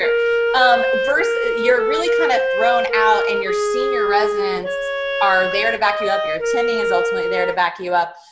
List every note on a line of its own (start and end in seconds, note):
0.00 0.56 A#4
0.56 1.15 C5
1.15 1.73 A#4
1.75 2.03 A4
2.03 2.31 A#4
2.31 2.89 C5
2.89 3.44 A#4
3.44 4.60 G#4
4.63 5.80 C#5
5.81 6.39 D#5
6.39 7.55 A#4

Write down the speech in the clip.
um, versus, you're really kind of thrown out, and your senior residents are there to back you up. Your attending is ultimately there to back you up.